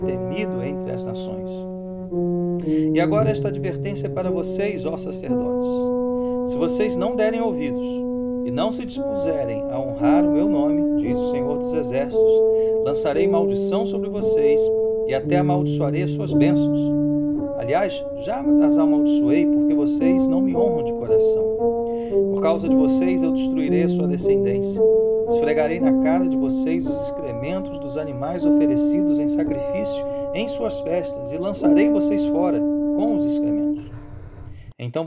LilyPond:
\new Staff \with { instrumentName = "tuba" } { \time 4/4 \tempo 4 = 57 fis2 f8 dis8 cis4 | fis4 b2.~ | b8 cis'4 d'4 b4 a8~ | a8 g4 a4 d4 d'8~ |
d'8 cis'4 d'4. c'8 ais8 | a8 ais8 g8 c'4 f8 g8 a8 | ais8 c'4 cis'4. d'4 | cis'2 d'2 | }